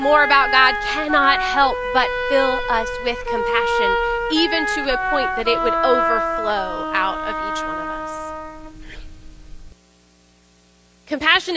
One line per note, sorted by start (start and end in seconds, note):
0.00 1.07 G#4
1.07 1.61 F#4
1.61 3.25 B4
3.25 4.34 A#4
4.34 4.87 G#4
4.87 5.42 F#4
5.44 6.53 E4
6.54 8.72 D#4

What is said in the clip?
more about God cannot help but fill us with compassion, even to a point that it would overflow out of each one of us. Compassion